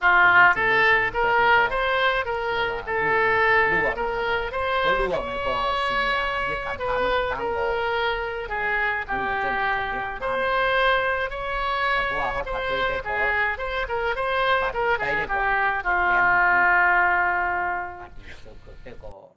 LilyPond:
\new Staff \with { instrumentName = "oboe" } { \time 4/4 \tempo 4 = 106 f'4 a'4 ais'4 c''4 | ais'4 a'2 ais'4 | c''4 cis''2. | b'4 ais'2 gis'4 |
g'2 c''2 | cis''2 c''4 gis'4 | c''8 ais'8 c''4 ais'8 gis'8 g'4 | f'1 | }